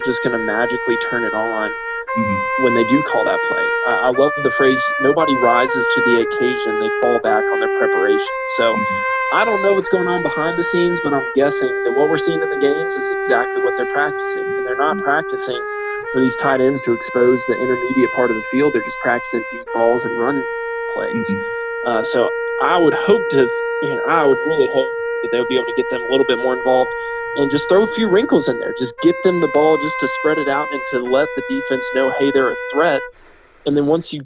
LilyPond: \new Staff \with { instrumentName = "trumpet" } { \time 4/4 \tempo 4 = 58 ais'2 c''4 ais'4 | d''4 c''8 ais'8 gis'4 g'4 | c''4. ais'4. g'4~ | g'2. gis'8 ais'8 |
c''2. ais'4~ | ais'1~ | ais'1 | c''2 b'2 | }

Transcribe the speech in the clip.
just going to magically turn it on mm-hmm. when they do call that play. Uh, I love the phrase, nobody rises to the occasion, they fall back on their preparation. So mm-hmm. I don't know what's going on behind the scenes, but I'm guessing that what we're seeing in the games is exactly what they're practicing. And they're not mm-hmm. practicing for these tight ends to expose the intermediate part of the field. They're just practicing deep balls and run plays. Mm-hmm. Uh, so I would hope to, you know, I would really hope that they would be able to get them a little bit more involved and just throw a few wrinkles in there. Just get them the ball just to spread it out and to let the defense know, hey, they're a threat. and then once you